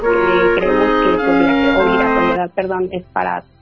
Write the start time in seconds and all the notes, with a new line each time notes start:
0.00 A#3 F4 A#4 C#5
0.59 C4 D#4 G#4 D#5
1.17 C#4 F5
1.47 A#4
1.77 A3 C4 C5
2.05 D#5